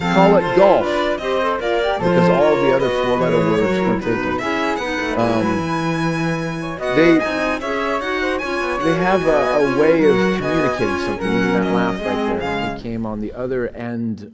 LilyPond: <<
  \new Staff \with { instrumentName = "violin" } { \time 4/4 \tempo 4 = 150 f''4 c''4 d''4 dis''4 | d''4 c''4 cis''4 dis''4 | cis''2 b'4 e''4 | fis''4 gis''2.~ |
gis''4 fis''4 gis''4 e''4 | fis''4 gis''4 fis''8 gis''4.~ | gis''4 fis''4 gis''2 | fis''4 dis''2 f''4 | }
  \new Staff \with { instrumentName = "flute" } { \time 4/4 a'2 b'4 c''4 | f'8 g'8 a'4 ais'4 b'4~ | b'4 ais'4 b'4 gis'4 | b'1~ |
b'8 cis''8 dis''2 cis''4~ | cis''8 c''8 cis''2 dis''4 | cis''8 b'8 ais'4 dis''4 cis''8 gis'8 | ais'2 gis'2 | }
  \new Staff \with { instrumentName = "clarinet" } { \time 4/4 c'4 f'2 g'8 a'8 | ais'4 f'2 fis'4 | gis'4 fis'8 e'8 dis'4 e'4 | dis'4 e'2.~ |
e'4 fis'4 dis'4 gis'4 | fis'4 f'4 fis'2 | f'4 fis'2 f'4 | cis'2 c'4 gis4 | }
  \new Staff \with { instrumentName = "cello" } { \time 4/4 f4 f'8 e'8 d'4 c'4 | ais4 f4 ais4 b4 | e4 fis4 b,4 cis'4 | b8 a8 gis8 fis8 e2~ |
e4 b4 c'4 cis'4 | dis'4 cis'8 b8 ais4 b4 | cis'4 fis4 b4 cis'4 | fis2 gis4 cis4 | }
>>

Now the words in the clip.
call it golf because all the other four letter words were taken. Um, they, they have a, a, way of communicating something. Even that laugh right there, it came on the other end